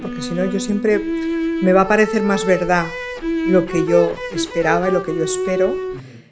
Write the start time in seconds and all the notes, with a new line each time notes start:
0.00 B3
0.91 E4
1.82 A4
2.74 B4
3.21 E4
3.68 F#4
3.87 A4
4.16 B4
4.34 E4
4.50 B4
4.62 A4
4.82 G4
5.05 F#4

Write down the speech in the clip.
Porque si no, yo siempre me va a parecer más verdad lo que yo esperaba y lo que yo espero.